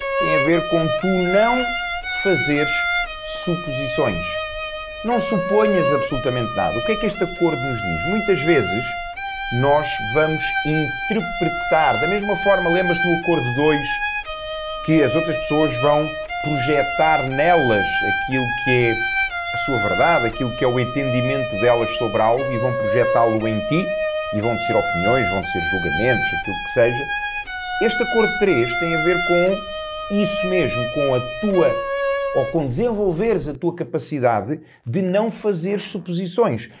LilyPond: \new Staff \with { instrumentName = "violin" } { \time 4/4 \tempo 4 = 59 cis''8 dis''8 f''4 fis''8 f''8 dis''4~ | dis''4 cis''4 dis''4 f''4~ | f''4 g''2 f''4 | g''4 gis''4 dis''2 |
f''4 g''4 gis''8 g''8 f''4 | dis''2 cis''4 dis''4 | f''4 g''4 gis''4 fis''4 | f''4 dis''2 cis''4 | }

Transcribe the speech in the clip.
tem a ver com tu não fazeres suposições. Não suponhas absolutamente nada. O que é que este acordo nos diz? Muitas vezes nós vamos interpretar, da mesma forma, lembras-te no acordo 2 que as outras pessoas vão projetar nelas aquilo que é a sua verdade, aquilo que é o entendimento delas sobre algo e vão projetá-lo em ti e vão ser opiniões, vão ser julgamentos, aquilo que seja. Este acordo 3 tem a ver com isso mesmo, com a tua ou com desenvolveres a tua capacidade de não fazer suposições.